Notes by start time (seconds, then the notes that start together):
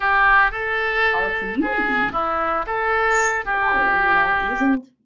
0.00 G4
0.51 A4
1.61 G#4
2.12 E4
2.66 A4
3.45 G4